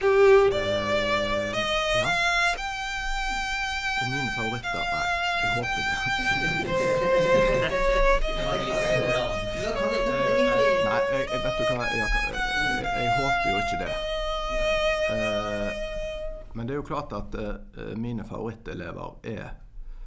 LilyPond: \new Staff \with { instrumentName = "violin" } { \time 4/4 \tempo 4 = 117 g'4 d''2 dis''4 | f''4 g''2.~ | g''4 f''2 g''4~ | g''4 c''2 cis''4 |
dis''2. cis''4~ | cis''2 dis''4 gis''4 | fis''4 f''2 dis''4~ | dis''1 | }